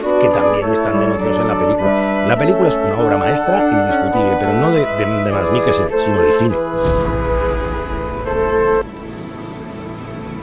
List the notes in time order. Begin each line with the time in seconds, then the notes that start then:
0.00 B3 D4 F#4 D5
0.31 G#4
0.60 A3 E4 A4 C#5
0.91 G3
1.17 F#3 D4 D5
1.78 G3 B4 E5
2.34 A3 C#4 A4
2.96 D3 D4 F#5
3.55 D4
3.87 C#4
4.10 B3 B4
4.42 A3
4.71 G#3 E4 E5
5.30 E3 G#4 D5
5.89 A3 A4 C5
6.47 E3 G#4 B4
8.24 A3 A4 C5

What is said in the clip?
que también están denunciados en la película. La película es una obra maestra indiscutible, pero no de, de, de Mads Mikkelsen, sino del cine.